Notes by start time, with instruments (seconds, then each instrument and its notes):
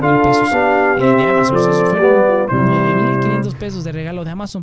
0.00 tuba D4, trombone F4, horn A4, trumpet F5
0.51 tuba B3, trombone D4, horn G4
0.98 trombone C4, tuba C4, trumpet E5
1.49 tuba F3, horn A4, trumpet D5
1.97 tuba G3, trombone B3, horn G4
2.27 horn F4
2.47 tuba C3, trombone G3, horn E4, trumpet C5